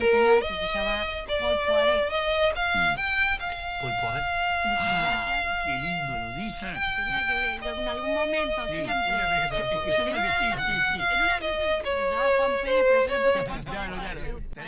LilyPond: \new Staff \with { instrumentName = "violin" } { \time 4/4 \tempo 4 = 142 ais'4 dis''2 d''4~ | d''4 dis''4 f''4 g''4 | f''1~ | f''1 |
g''2 dis''2~ | dis''4 f''4. dis''4. | f''4 fis''4 f''4 dis''4 | cis''2 c''4 cis''4 | }